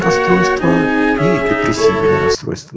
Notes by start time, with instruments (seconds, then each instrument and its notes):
0.00 tuba A#3, cello F#4, viola C#5, trumpet F#5
0.57 tuba C4, cello D#4, viola G#4, trumpet G#5
1.16 tuba C#4, cello C#4, trumpet E5
1.47 cello D#4
1.74 tuba A3, cello E4, viola A4, trumpet C#5
2.06 cello F#4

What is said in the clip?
расстройства и депрессивные расстройства.